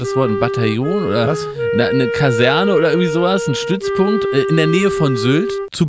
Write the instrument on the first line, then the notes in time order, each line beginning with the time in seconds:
clarinet
0.00 G4
0.80 G#4
1.55 A#4
3.80 G4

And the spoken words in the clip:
das Wort, ein Bataillon oder Was? eine, eine Kaserne oder irgendwie sowas, ein Stützpunkt äh, in der Nähe von Sylt zu